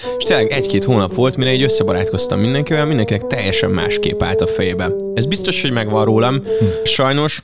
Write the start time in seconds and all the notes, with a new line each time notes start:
0.03 B3
0.24 A3
0.54 G3
1.08 F#3
1.38 G3
1.60 A3
2.14 B3
2.70 A#3
3.20 B3
3.47 A3
3.76 G#3
4.28 A3
4.82 G3
5.36 F#3
5.89 G3
6.45 A3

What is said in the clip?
és tényleg egy-két hónap volt, mire így összebarátkoztam mindenkivel, mindenkinek teljesen más kép állt a fejébe. Ez biztos, hogy megvan rólam. Hm. Sajnos.